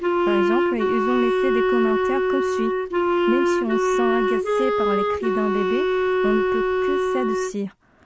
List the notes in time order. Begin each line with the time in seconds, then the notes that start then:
0.00 F4
0.76 F#4
2.90 F4
3.66 F#4
4.43 G#4
5.20 F#4